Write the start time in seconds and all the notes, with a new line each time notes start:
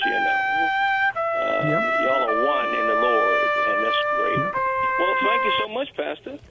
0.00 G5
1.15 E5
2.26 D5
4.53 C5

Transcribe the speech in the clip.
You know, um, Yep. y'all are one in the Lord, and that's great. Yep. Well, thank you so much, Pastor.